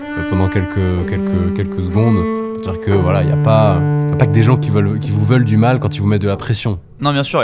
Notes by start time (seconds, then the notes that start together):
0.00 D4
0.99 G3
1.94 A3
2.94 D3